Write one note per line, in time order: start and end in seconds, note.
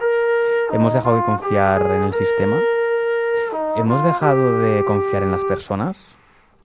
0.00 0.69 A#4
0.69 1.03 D#4
1.03 1.39 F4
1.41 1.75 G4
1.75 2.10 G#4
2.11 3.52 A#4
3.52 3.87 D#4
3.88 4.21 F4
4.21 5.62 G4